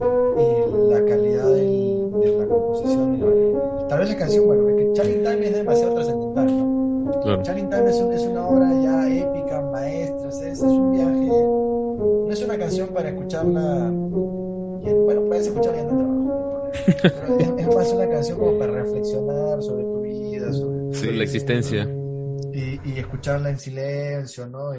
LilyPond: \new Staff \with { instrumentName = "tuba" } { \time 4/4 \tempo 4 = 85 b8 ais8 gis4 g4 gis8 ais8 | c'8 gis8 cis'4 gis2 | ais4 c'4 cis'4 ais4 | c'4 cis'2 c'4 |
ais4 gis4 fis4 f4 | fis4 gis4 ais8 c'8 cis'4~ | cis'8 b8 ais4 gis2~ | gis4 cis2. | }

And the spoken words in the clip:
y la calidad del- de la composición y la... Tal vez la canción, bueno, es que Charlie Time es demasiado trascendental, ¿no? Claro. Time es, un- es una obra ya épica, maestra, es, es un viaje, no es una canción para escucharla, bueno, puedes escucharla yendo en trabajo, no hay problema, pero es, es más una canción como para reflexionar sobre tu vida, sobre, Sobre la existencia. Y, y escucharla en silencio, ¿no?